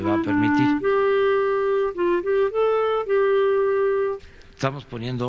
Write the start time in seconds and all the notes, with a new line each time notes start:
0.00 E4
0.24 D4
0.80 G4
1.94 F4
2.23 G4
2.50 A4
3.06 G4